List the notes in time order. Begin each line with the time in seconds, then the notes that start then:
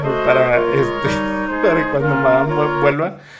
0.00 A3 F#4 C5 D#5
0.50 A#3 F4 A#4 C#5
0.80 G#3
1.00 G3 D#4
1.47 G#3 G#4 C5
1.97 A#3 C#4 F4 A#4
2.45 F4 A#4 C#5